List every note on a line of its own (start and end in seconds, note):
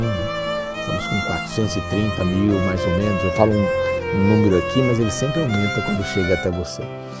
0.02 0.74 D5
0.74 0.98 D#5
0.98 1.48 F5
1.49 2.49 D#5
2.50 2.75 C#5
2.75 3.00 C5
3.00 3.50 C#5
3.51 4.00 C5
4.00 4.50 A#4
4.50 5.00 C#5
5.01 5.48 D#5
5.48 5.98 F5
6.00 6.47 F#5